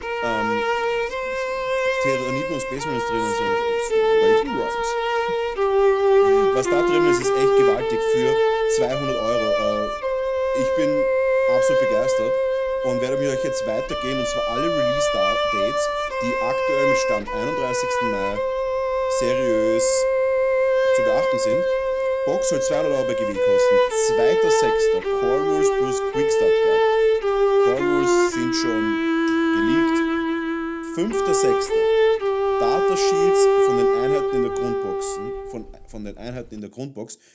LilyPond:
\new Staff \with { instrumentName = "violin" } { \time 4/4 \tempo 4 = 54 ais'4 c''4. ais'4 a'8 | ais'4 g'4 f'8 g'8 a'4 | d''4 c''2.~ | c''8 d''2 c''4 b'8~ |
b'8 c''2.~ c''8~ | c''4 b'8 a'4 g'4 a'8~ | a'8 g'8 f'8 e'2~ e'8 | g'8 a'8 g'2. | }